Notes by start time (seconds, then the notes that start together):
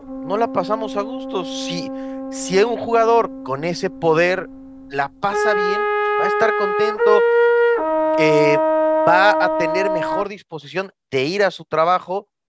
0.00 C4
5.31 G#4
6.98 A#4
7.77 D#4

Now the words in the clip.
no la pasamos a gusto. Si, si un jugador con ese poder la pasa bien, va a estar contento, eh, va a tener mejor disposición de ir a su trabajo.